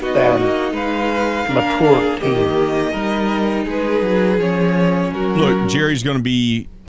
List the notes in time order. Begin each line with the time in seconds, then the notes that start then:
0.00 B3 D#4 F#4 D#5
0.38 A#3
0.72 G#3 B4 F5
1.47 A#3 D4 A#4
1.86 G#4
2.19 D#3 A#3 G4 D#5
2.91 G3 D#4 A#4
3.64 G#3 G#4 B4
4.01 F#3
4.37 F3 C#4 C#5
5.12 F#3 F#4 A#4